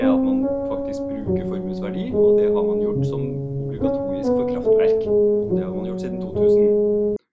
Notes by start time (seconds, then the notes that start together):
0.00 C4
0.41 C#4
1.26 F#3
2.12 G#3
2.94 C#3
3.81 C#4
4.23 B3
4.64 A3
5.05 G#3
5.49 F#3
6.34 G#3